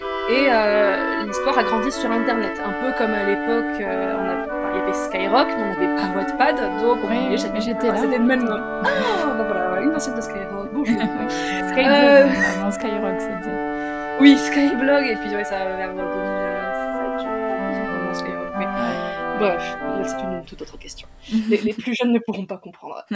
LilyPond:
<<
  \new Staff \with { instrumentName = "flute" } { \time 4/4 \tempo 4 = 94 e''2 d''4 e''4 | fis''2 e''4 d''4 | e''4 fis''2 e''4~ | e''8 d''2.~ d''8~ |
d''4 fis''2 e''4~ | e''4 fis''2.~ | fis''4 d''4 e''2 | d''2. e''4 | }
  \new Staff \with { instrumentName = "oboe" } { \time 4/4 b'4 a'4 b'4 a'4~ | a'2~ a'8 g'8 fis'4 | a'2 b'2 | a'4 fis'2.~ |
fis'4 a'2 b'4 | a'1~ | a'4 g'2 a'4~ | a'4 g'2. | }
  \new Staff \with { instrumentName = "clarinet" } { \time 4/4 g'4 fis'8 e'8 fis'4 e'4 | d'2 cis'4 d'4 | e'4 d'2. | cis'4 a2.~ |
a4 d'2. | cis'4 d'2.~ | d'2 c'2~ | c'4 b8 a8 b4 c'4 | }
  \new Staff \with { instrumentName = "bassoon" } { \time 4/4 e'8 d'8 cis'4 b4 cis'4 | d'2 a4 b4 | cis'4 d'8 cis'8 b8 a8 g4 | a4 d2.~ |
d4. e8 fis4 g4 | a4 d2. | d'4 b4 c'8 b8 a8 g8 | f4 g8 f8 e4 d8 c8 | }
>>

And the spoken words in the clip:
Et l'histoire a grandi sur Internet, un peu comme à l'époque, on il y avait Skyrock, mais on n'avait pas Wattpad, donc on publiait chaque mais j'étais là. C'était le même. Ah, bah voilà, une ancienne de Skyrock. Bonjour. Skyrock, avant Skyrock, c'était. Oui, Skyblog, et puis ouais, ça vers 2007, je crois qu'ils ont changé en Skyrock. Mais bref, là c'est une toute autre question. les, plus jeunes ne pourront pas comprendre.